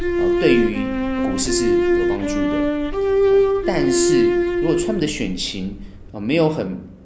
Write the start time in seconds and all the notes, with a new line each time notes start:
0.00 F4
0.72 C4
1.46 F4
2.19 D4
2.92 G4
3.62 F4